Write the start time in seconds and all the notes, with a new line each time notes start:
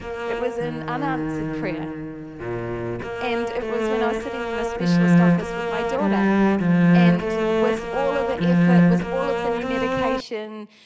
0.00 A#3
0.60 D#3
2.39 A#2
3.02 A#3
3.61 A3
4.21 A#3
4.79 F3
5.39 A#3
5.99 G3
6.59 F3
7.20 A3
7.77 A#3
8.39 F3
9.02 A#3
9.62 C4